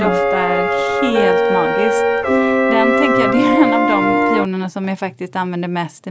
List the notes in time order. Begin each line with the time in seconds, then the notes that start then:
0.00 C#4 G#4 C#5 F5
1.10 A#3 A#4 G5
2.22 C4 G4 C5 E5
3.32 D4 F4 F5
3.93 A#4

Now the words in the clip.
doftar helt magiskt. Den tänker jag, det är en av de pionerna som jag faktiskt använder mest i